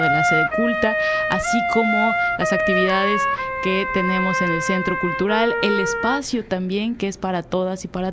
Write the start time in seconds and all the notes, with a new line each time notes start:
0.00 F5
0.50 D#5
1.43 F5
2.40 D#5
2.88 C#5
3.37 C5
5.28 A#4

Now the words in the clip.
de la sede culta, así como las actividades que tenemos en el centro cultural, el espacio también que es para todas y para